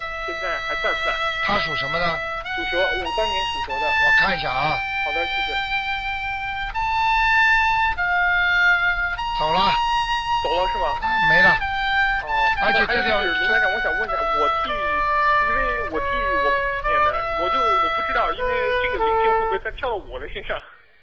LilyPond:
\new Staff \with { instrumentName = "oboe" } { \time 4/4 \tempo 4 = 98 e''1 | fis''4 ais''4 a''4 g''4~ | g''2. a''4~ | a''4 f''2 ais''4~ |
ais''2 a''4 g''4 | a''8 g''8 fis''2 e''4 | d''2 cis''4. d''8 | e''2 b'4 a'4 | }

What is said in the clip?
现在还在不在。他属什么的？属蛇，五三年属蛇的。我看一下啊，好的，谢谢。走了，走了是吗？啊，没了，哦，而且这条卢台长，我想问一下，我替，因为我替我念的，我就我不知道，因为这个灵性会不会再跳到我的身上？